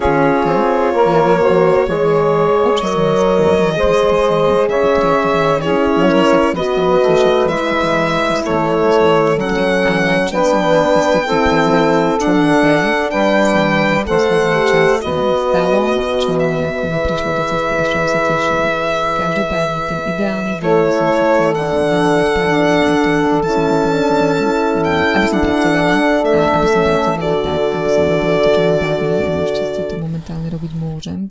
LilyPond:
<<
  \new Staff \with { instrumentName = "violin" } { \time 4/4 \tempo 4 = 64 cis''2. dis''4~ | dis''4 e''4 cis''4 dis''4 | e''4 cis''4 fis''4 g''4~ | g''4 fis''4 g''4 fis''4 |
dis''4. e''2~ e''8~ | e''2 cis''4 fis''4~ | fis''4 a''4. g''8 fis''4 | e''4 d''2. | }
  \new Staff \with { instrumentName = "saxophone" } { \time 4/4 gis'4 ais'8 c''8 cis''2 | c''4 cis''4 gis'8 ais'8 b'4~ | b'4 a'2 b'4 | a'2 b'4 c''4 |
b'1~ | b'2 a'2~ | a'1~ | a'1 | }
  \new Staff \with { instrumentName = "horn" } { \time 4/4 f'4. fis'8 gis'4 ais'4 | gis'2 e'4 fis'4 | e'2 cis'4 d'4 | e'4 d'2 a'8 g'8 |
fis'2 gis'2~ | gis'2 e'4 d'4~ | d'4 e'8 d'8 e'4. d'8~ | d'8 cis'8 fis'2. | }
  \new Staff \with { instrumentName = "bassoon" } { \time 4/4 cis'8 c'8 ais4 gis4 fis4 | gis4 cis4 cis'4 b8 a8 | gis4 a4 fis4 b4 | c'4 d'4 g4 a4 |
b4 b,4 e2~ | e2 a4 d4 | d'4 cis'2 d'4 | a4 d2. | }
>>